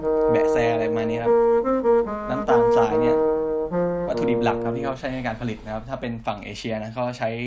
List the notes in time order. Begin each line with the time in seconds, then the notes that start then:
0.00 D#3
1.23 A#3
1.63 C4
1.82 A#3
2.05 G#3
2.47 A#3
2.89 D#3
3.69 F3
4.10 A#2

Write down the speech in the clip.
แบะแซอะไรมานี้ครับน้ำตาลทรายเนี่ยวัตถุดิบหลักครับที่เขาใช้ในการผลิตนะครับ ถ้าเป็นฝั่งเอเชียนะเขาใช้